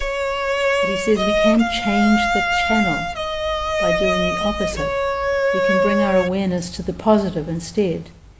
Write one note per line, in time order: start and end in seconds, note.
0.00 1.15 C#5
1.16 1.55 D#5
1.59 3.15 F5
3.15 4.73 D#5
4.75 6.29 C#5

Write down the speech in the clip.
But he says we can change the channel by doing the opposite. We can bring our awareness to the positive instead,